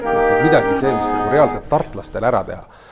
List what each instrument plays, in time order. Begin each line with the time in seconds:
0.00 bassoon D#3, clarinet A#3, oboe G4, flute A#4
0.41 clarinet B3
0.62 clarinet C#4
0.79 bassoon G#2, clarinet B3, oboe D#4, flute G#4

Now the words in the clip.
noh, et midagi see, mis nagu reaalselt tartlastele ära teha